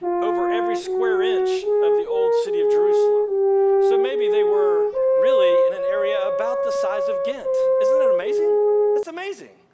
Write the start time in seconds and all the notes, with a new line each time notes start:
0.01 F4
0.84 F#4
1.62 G#4
2.06 A#4
2.45 G#4
3.27 G4
4.09 G#4
4.93 C5
5.73 C#5
7.42 C5
8.22 G#4